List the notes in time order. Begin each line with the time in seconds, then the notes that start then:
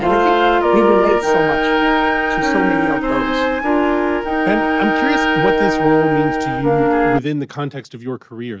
0.00 A3 F4 C5 F5
0.61 A#3 A#4 D5
1.22 D#3 D#4 G5
1.80 D#4
2.40 C#4
3.01 C4 C5 G#5
3.62 D4 F4 A#4
4.24 D#4 G5
5.40 D#3
6.61 A#3 D4 F5
6.91 G#4